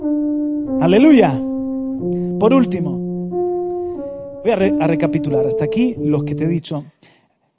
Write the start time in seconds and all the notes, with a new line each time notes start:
0.00 D4
0.66 C4
1.99 F3
3.31 F4
3.95 C#4
4.62 D4
5.28 A3
5.96 D3